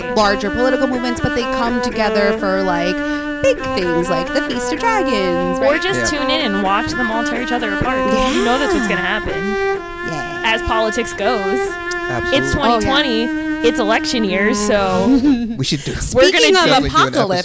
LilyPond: \new Staff \with { instrumentName = "cello" } { \time 4/4 \tempo 4 = 126 b8 c'8 d'4 e'8 d'8 c'8 b8 | a4 d'2~ d'8 c'8 | b8 c'8 d'8 b8 c'2 | f'4 c'8 d'8 dis'8 f'8 d'8 dis'8 |
d'8 c'4 f'2 g'8~ | g'8 f'2. g'8~ | g'8 f'2 dis'4.~ | dis'2 gis4 ais4 | }